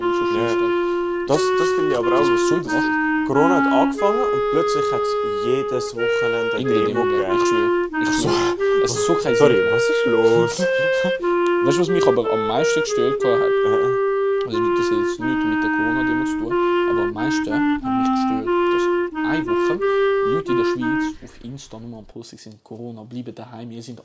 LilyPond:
\new Staff \with { instrumentName = "clarinet" } { \time 4/4 \tempo 4 = 91 f'2 fis'4 f'4 | dis'4 cis'4 gis'2~ | gis'4 ais'4 gis'8 fis'8 f'4 | dis'8 f'8 g'8 gis'8 ais'2 |
c''4 f'4 g'8 a'8 ais'8 gis'8 | g'2 f'4 dis'4~ | dis'4 f'4 dis'8 d'8 c'4 | f'4 dis'8 f'8 g'4 f'8 dis'8 | }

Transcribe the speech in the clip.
und so Scheissdreck. Das, das finde ich aber auch so lustig. überrascht. Corona hat angefangen und plötzlich hat es jedes Wochenende eine Irgendeine Demo gegeben. Ich schwöre. Ich schwöre. Es ist so kein Sinn Sorry, gemacht. was ist los? Weißt du, was mich aber am meisten gestört hat? Also, das hat jetzt nichts mit der Corona-Demo zu tun, aber am meisten hat mich gestört, dass eine Woche Leute in der Schweiz auf Insta nur am Posting sind: Corona, bleiben daheim, ihr seid